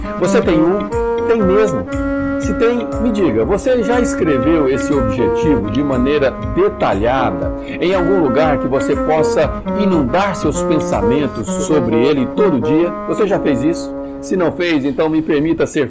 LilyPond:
\new Staff \with { instrumentName = "bassoon" } { \time 4/4 \tempo 4 = 131 gis8 g8 f8 gis8 ais4 c'4 | cis'2 cis2~ | cis16 cis'4 c'4 cis'8 c'8 ais8.~ | ais16 gis2. cis8.~ |
cis4~ cis16 cis'8. c'4 cis'8 c'8 | ais8 gis8 fis4 gis4 f4 | ais8 gis8 fis8 f8 dis8 cis8 fis8 dis8 | gis4 cis2. | }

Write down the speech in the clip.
Você tem um? Tem mesmo. Se tem, me diga, você já escreveu esse objetivo de maneira detalhada em algum lugar que você possa inundar seus pensamentos sobre ele todo dia? Você já fez isso? Se não fez, então me permita ser